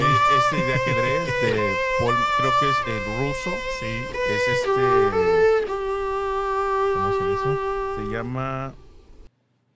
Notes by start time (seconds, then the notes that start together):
0.00 D5
0.52 C5
1.26 B4
1.56 C5
2.07 D5
2.83 C5
4.14 B4
4.64 G4
5.12 A4
5.68 G4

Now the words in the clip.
Eh, este de ajedrez de Paul, creo que es el ruso, sí, es este, estamos en eso. se llama,